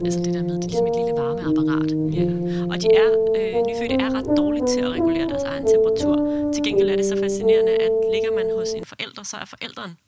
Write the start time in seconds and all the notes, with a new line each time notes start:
0.00 F3
0.72 A#3
1.41 D#3
2.15 F3
2.82 A3
3.53 A#3
3.88 C4
4.27 D4
4.59 B3
4.98 E4
5.28 C#4
5.63 A3
5.99 D4
6.71 G3
7.40 A3